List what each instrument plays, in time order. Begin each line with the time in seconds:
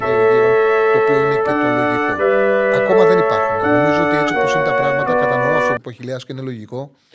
0.00 tuba A3, trombone A4, horn C#5, trumpet E5
1.44 tuba D4, horn D5, trumpet F#5
2.17 tuba G3, trombone B4, trumpet E5
2.87 tuba A3, trombone A4, horn C#5
3.61 tuba D4, horn D5, trumpet F#5
4.33 tuba A#3, trombone F#4, horn C#5
5.06 tuba B3, horn B4, trumpet D5